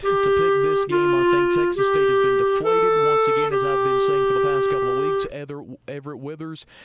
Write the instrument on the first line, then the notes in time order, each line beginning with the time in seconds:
clarinet
0.02 G4
0.88 F4
1.75 G4
2.62 A4
3.50 G4